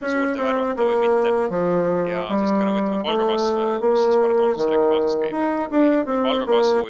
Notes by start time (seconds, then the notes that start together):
0.01 C#4
0.37 C4
0.76 A#3
1.49 F3
2.28 G3
3.06 A3
3.80 A#3
4.56 D#3
5.31 D#4
5.71 D4
6.06 C4
6.46 A#3